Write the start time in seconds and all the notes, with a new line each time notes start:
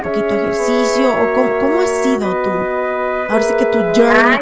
0.00 C#4 G#4 C#5 E5
0.56 B3
1.10 A#3 F#4
2.19 B3 B4 D#5
3.29 A#3 G#4 E5
3.86 G#3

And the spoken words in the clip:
poquito ejercicio? ¿O cómo, cómo ha sido tu, ahora sí que tu journey,